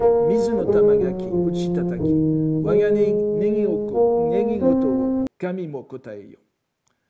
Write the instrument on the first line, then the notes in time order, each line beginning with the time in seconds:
tuba
0.00 A#3
0.66 G#3
0.99 F#3
1.31 F3
1.99 D#3
2.64 G#3
3.93 A#3
4.61 C4